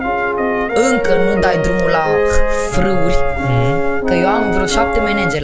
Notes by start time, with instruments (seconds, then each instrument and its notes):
0.00 tuba C#4, trombone F4, horn G#4, trumpet F5
0.37 tuba C4, trumpet D#5
0.68 tuba A#3, trombone A#4, horn C#5, trumpet F5
1.04 tuba G#3, trumpet F#5
1.36 tuba F#3, trumpet D#5
2.02 tuba G#3, trombone G#4, horn C5
2.70 tuba C#3, horn C#5, trumpet F5
3.36 trombone C#4, tuba C#4, horn G#4
4.01 tuba C4, trombone D#4, trumpet F#5
4.68 trombone C#4, tuba C#4, trumpet F5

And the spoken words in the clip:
încă nu dai drumul la frâuri. Mm-hmm. Că eu am vreo șapte manageri